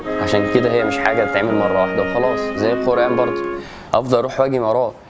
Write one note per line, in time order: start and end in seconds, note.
0.00 0.74 C4
0.00 0.71 D#4
0.00 1.45 G#4
0.00 0.75 D#5
0.77 1.47 C#4
0.77 2.20 C#4
0.77 1.48 F5
1.45 2.17 F#3
1.45 2.17 A#4
1.45 2.90 D#5
2.17 2.89 G#3
2.17 2.91 C4
2.17 2.53 G#4
2.54 2.90 F#4
2.90 3.62 C#3
2.90 3.62 G#3
2.90 3.63 F4
2.90 3.62 C#5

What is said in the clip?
عشان كده هي مش حاجة تتعمل مرة واحدة وخلاص زي القرآن برضه. أفضل أروح وأجي وراه